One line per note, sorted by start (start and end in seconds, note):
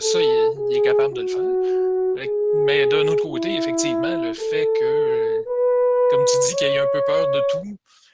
0.00 0.55 A4
0.56 1.10 G#4
1.11 2.20 F#4
2.21 3.27 G#4
3.27 4.36 E4
4.38 5.45 A4
5.45 6.51 B4
6.51 7.60 C#5